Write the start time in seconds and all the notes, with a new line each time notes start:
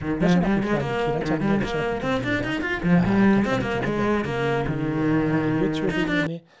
0.01 D#3
0.20 F3
0.44 G3
0.62 G#3
0.80 A#3
1.24 D#3
1.40 G3
1.63 A#3
2.02 C4
2.23 D4
2.43 D#4
2.61 F4
2.83 F3
3.05 G3
3.45 C4
3.61 A#3
3.85 G#3
4.25 A#3
4.67 D#3
5.90 D#4
6.07 D4